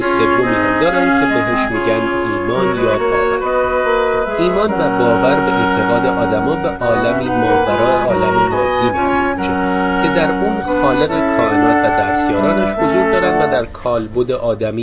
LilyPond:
<<
  \new Staff \with { instrumentName = "flute" } { \time 4/4 \tempo 4 = 141 cis''4 dis''4 f''4 dis''4 | cis''1 | dis''2 e''4 fis''4~ | fis''1 |
dis''8 e''8 fis''4 gis''4 ais''4 | gis''2 fis''2~ | fis''2 e''4 fis''4~ | fis''4 e''2 fis''4 | }
  \new Staff \with { instrumentName = "oboe" } { \time 4/4 gis'1~ | gis'2 ais'8 b'8 cis''4 | b'2. ais'4~ | ais'1 |
fis'4 b'2 ais'4 | dis''4 cis''4 ais'2~ | ais'4 b'4 a'2~ | a'4 b'4 a'2 | }
  \new Staff \with { instrumentName = "clarinet" } { \time 4/4 f'4 dis'4 cis'4. c'8 | f'2 fis'2~ | fis'2 gis'4 cis'4~ | cis'1 |
b8 cis'8 dis'4 f'4 fis'4~ | fis'4 f'4 cis'2~ | cis'4 d'4 e'4 d'4~ | d'2 cis'4 a4 | }
  \new Staff \with { instrumentName = "bassoon" } { \time 4/4 cis'4 c'4 cis'4 gis4 | cis2 fis8 gis8 ais4 | b4 ais4 gis4 fis4~ | fis1 |
b,4. ais8 gis4 fis4 | b4 cis'4 fis2~ | fis4 b4 cis'4 d'4~ | d'4 g4 a4 d4 | }
>>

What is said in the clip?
سومی هم دارن که بهش میگن ایمان یا باور. ایمان و باور به اعتقاد آدما به عالمی ماورای عالم مادی مربوط میشه که در اون خالق کائنات و دستیارانش حضور دارن و در کالبد آدمی